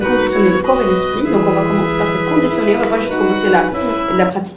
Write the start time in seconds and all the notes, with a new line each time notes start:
0.00 B3 D#4 F#4 B4
0.31 E4 C#5
0.61 F#4 B4 D#5
1.22 E3 G#4 E5
2.47 E4
3.07 D#4 F#4 F#5
3.71 C#4 E4 E5
4.04 A#4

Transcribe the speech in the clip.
conditionner le corps et l'esprit. Donc on va commencer par se conditionner, on va pas juste commencer la, la pratique